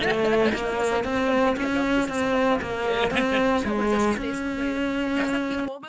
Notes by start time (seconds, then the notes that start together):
0.00 A3
0.53 A#3
1.04 C4
1.56 C#4
2.08 C4
2.61 A#3
3.10 C4
3.64 G#3
4.17 C#4